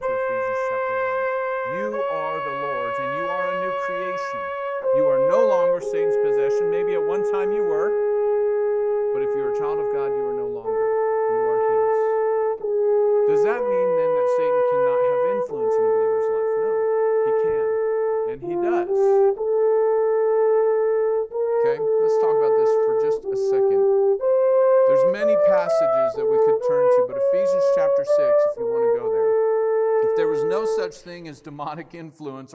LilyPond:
\new Staff \with { instrumentName = "horn" } { \time 4/4 \tempo 4 = 62 c''2 cis''2~ | cis''4 c''4 gis'2~ | gis'2. a'4~ | a'4 gis'4 b'2 |
a'2. f'8 g'8 | a'2 ais'8 a'4. | g'4 c''4 d''8 e''8 a'8 b'8 | cis''4 d''8 ais'8 a'2 | }